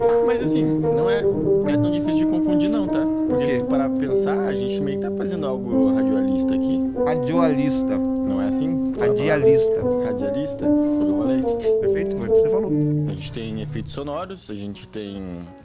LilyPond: \new Staff \with { instrumentName = "tuba" } { \time 4/4 \tempo 4 = 147 ais4 dis4 ais4 g16 dis16 g8 | d'4 dis'4 d'4 dis'4 | b4 c'4 g2~ | g2 c'2~ |
c'4 b4 c'2~ | c'2 gis4 a4 | b4 cis'4 d'4. c'8 | ais8 a8 g4 a4 d4 | }